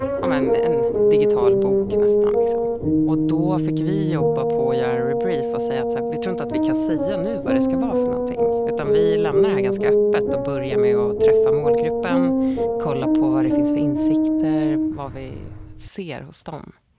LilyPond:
\new Staff \with { instrumentName = "tuba" } { \time 4/4 \tempo 4 = 129 cis'8 c'8 ais4 gis4 g4 | gis4 ais4 dis2~ | dis4 ais2.~ | ais2 dis'4 cis'4 |
c'4 b4 ais4 gis4 | g4 gis4 cis'4 gis4 | a4 ais4 c'4 ais4 | dis'4 d'4 dis'2 | }